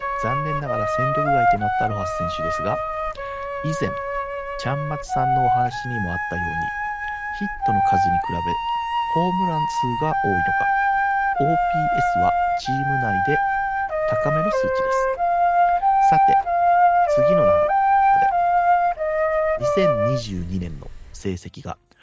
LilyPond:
\new Staff \with { instrumentName = "flute" } { \time 4/4 \tempo 4 = 95 cis''4 dis''4 f''8 fis''8 dis''4~ | dis''4 cis''2. | fis''4 gis''2. | g''4 ais''2. |
g''2 f''2 | g''2 dis''4 c''4 | f''4 g''4 f''4 d''4 | g''4 f''4 dis''4 d''4 | }